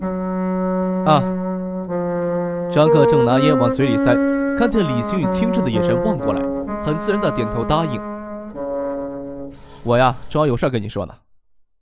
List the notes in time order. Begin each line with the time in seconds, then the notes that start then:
0.00 F#3
1.87 F3
2.83 A#3
3.28 C4
3.77 C#4
4.71 G#3
5.20 F#3
5.72 F3
6.16 C#3
6.66 G#3
8.53 C#3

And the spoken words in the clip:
啊！张克正拿烟往嘴里塞，看见李星宇清澈的眼神望过来，很自然的点头答应。我呀，正好有事跟你说呢。